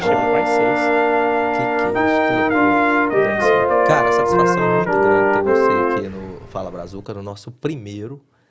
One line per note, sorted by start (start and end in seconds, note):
0.00 1.93 A#3
0.00 1.93 D4
0.00 3.40 A#4
0.00 1.91 F5
1.93 2.52 D#4
1.93 2.53 D#4
1.93 2.50 G5
2.50 3.11 D4
2.50 3.12 F4
2.50 3.08 F5
3.09 3.40 G3
3.09 3.39 G4
3.09 3.68 D#5
3.39 3.69 A3
3.39 4.57 F4
3.39 3.99 C5
3.69 4.28 A#3
3.69 4.28 D5
3.99 4.57 A#4
4.29 4.86 F3
4.29 4.85 C5
4.57 4.87 D#4
4.57 4.86 A4
4.85 5.45 G3
4.85 5.44 D4
4.85 5.74 G4
4.85 5.44 A#4
5.44 6.04 A3
5.44 6.03 C4
5.44 6.05 C5
5.74 6.03 F4